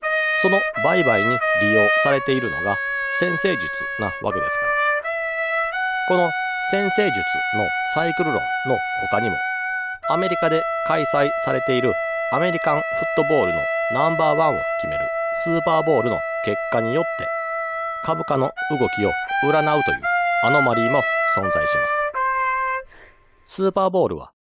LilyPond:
\new Staff \with { instrumentName = "trumpet" } { \time 4/4 \tempo 4 = 84 dis''4 e''4 dis''4 cis''4~ | cis''2 d''4 e''4 | fis''1~ | fis''2 e''2~ |
e''1~ | e''1~ | e''2 fis''4 g''4 | f''4 e''4 d''4 c''4 | }